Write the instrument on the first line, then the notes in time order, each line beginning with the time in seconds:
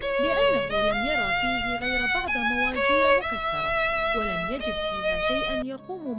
violin
0.01 C#5
0.70 D#5
0.91 F5
1.80 F#5
2.27 G#5
2.75 C#5
3.21 E5
4.59 D#5